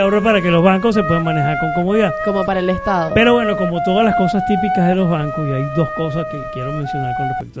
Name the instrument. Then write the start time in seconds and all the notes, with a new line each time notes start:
flute
0.02 C#5
0.92 D#5
1.23 F5
1.86 D#5
2.49 C#5
3.08 D#5
3.73 F5
4.32 F#5
4.97 D#5
6.82 F#5